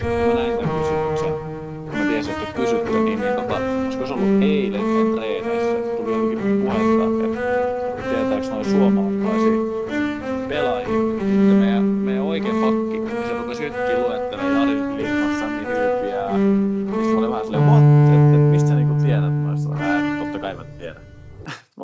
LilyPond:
\new Staff \with { instrumentName = "double bass" } { \time 4/4 \tempo 4 = 94 ais4 dis2 d'8 dis'8 | ais8 a8 b8 c'4 g4 a8~ | a8 ais4 a8 g8 a4 b8~ | b8 c'4 g4 a4 d'8 |
c'8 b8 a8 g2 a8~ | a8 ais4 b4 cis'4 d'8~ | d'8 b4 g4 a4 d8~ | d2. d'4 | }